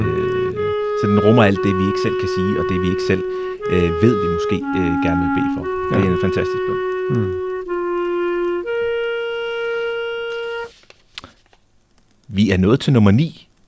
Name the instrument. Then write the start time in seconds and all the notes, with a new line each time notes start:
clarinet
0.00 F#4
0.53 G#4
1.52 F#4
3.58 G#4
4.59 C#4
5.60 F#4
7.65 F4
8.63 A#4